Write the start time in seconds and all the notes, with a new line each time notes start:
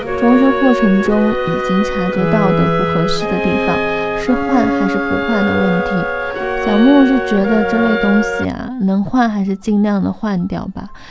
0.00 A#3 F#4 C#5
1.08 B3 B4 D#5
2.15 E3 G#4 E5
3.18 C4 D#5 G#5
4.24 C#4 C#5 F5
5.29 B3
6.34 A#3 F#4 F#5
7.40 F#3 A#4 F5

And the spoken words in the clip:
装修过程中已经察觉到的不合适的地方，是换还是不换的问题，小木是觉得这类东西啊，能换还是尽量的换掉吧，